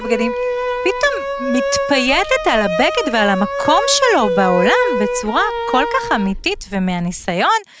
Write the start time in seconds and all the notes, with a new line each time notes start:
0.00 B4
1.06 C#5
2.08 D#5
3.15 C#5
4.19 B4
5.27 A#4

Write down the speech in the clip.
בגדים. פתאום מתפייטת על הבגד ועל המקום שלו בעולם בצורה כל כך אמיתית ומהניסיון,